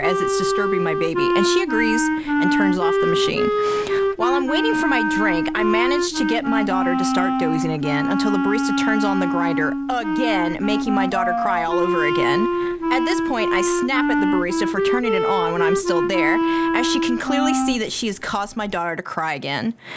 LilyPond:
\new Staff \with { instrumentName = "clarinet" } { \time 4/4 \tempo 4 = 108 g'2 f'4 dis'4 | d'4 g'4 gis'4 g'8 f'8 | dis'2 f'4 dis'8 cis'8 | c'2 cis'2~ |
cis'2 dis'4 cis'8 c'8 | ais4 f'2 e'4 | f'4 d'4 e'8 g'8 a'4 | g'8 f'8 e'2 c'4 | }